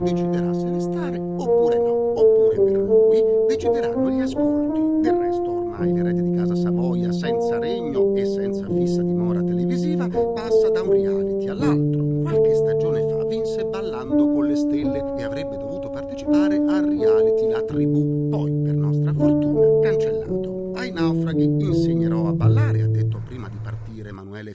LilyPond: \new Staff \with { instrumentName = "tuba" } { \time 4/4 \tempo 4 = 83 f2 ais4 a8 g8 | a4 ais8 c'8 d'8 dis'8 f'4 | f2 ais4 g4 | f2 ais8 a8 g4 |
d4 a2~ a8 d'8~ | d'8 cis'2 d'4 a8~ | a8 d2 d'8 a4 | fis4 e8 d8 e4 a,4 | }